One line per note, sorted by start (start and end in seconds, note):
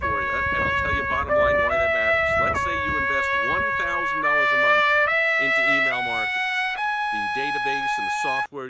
0.01 1.28 C#5
1.28 1.69 D5
1.69 2.54 E5
2.54 4.23 C#5
4.23 5.07 D5
5.07 5.91 E5
5.91 6.76 F#5
6.76 8.45 G#5